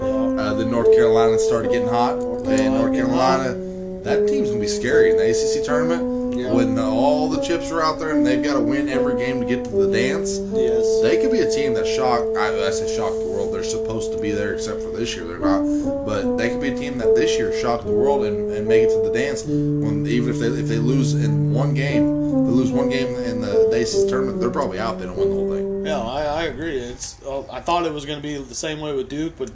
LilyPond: \new Staff \with { instrumentName = "tuba" } { \time 4/4 \tempo 4 = 74 c'4 a4 b4 c'4 | fis4 gis4 a4 b4 | c'4 cis'4 d'4 b4 | g4 a2.~ |
a2. d'8 cis'8 | b4 a4 gis4 a4 | d2. d'8 c'8 | b4 a8 g8 fis4 g4 | }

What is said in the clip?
Yeah. Uh, then North Carolina started getting hot. North and North Carolina, that team's going to be scary in the ACC tournament. Yeah. When the, all the chips are out there and they've got to win every game to get to the dance, Yes. they could be a team that shock. I, I say shock the world. They're supposed to be there, except for this year, they're not. But they could be a team that this year shocked the world and, and make it to the dance. When even if they if they lose in one game, they lose one game in the, the ACC tournament, they're probably out. They don't win the whole thing. Yeah, I, I agree. It's uh, I thought it was going to be the same way with Duke, but